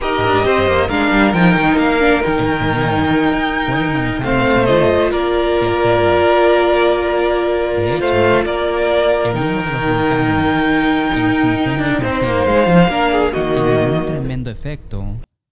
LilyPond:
<<
  \new Staff \with { instrumentName = "violin" } { \time 4/4 \tempo 4 = 135 dis''2 f''4 g''4 | f''4 g''2.~ | g''4. f''4 dis''4 d''8~ | d''1~ |
d''2 f''4 d''4~ | d''4 g''2.~ | g''1 | f''2 dis''2 | }
  \new Staff \with { instrumentName = "violin" } { \time 4/4 ais'4 c''4 ais'2~ | ais'1~ | ais'4. c''2 ais'8~ | ais'1~ |
ais'2 c''4 ais'4~ | ais'1~ | ais'2. c''4~ | c''4 ais'8 gis'8 fis'2 | }
  \new Staff \with { instrumentName = "viola" } { \time 4/4 g'2 d'4 dis'4~ | dis'8 d'8 dis'2.~ | dis'4. c'4 f'4.~ | f'1~ |
f'1~ | f'4 dis'2.~ | dis'1~ | dis'4 d'4 ais2 | }
  \new Staff \with { instrumentName = "cello" } { \time 4/4 dis'8 d'8 c'8 ais8 gis8 g8 f8 dis8 | ais4 dis2~ dis8 dis'8~ | dis'4. a2 ais8~ | ais1~ |
ais2 a4 ais4~ | ais4 dis2.~ | dis4 dis'4. d'8 c'8 ais8 | gis8 f8 ais4 dis2 | }
>>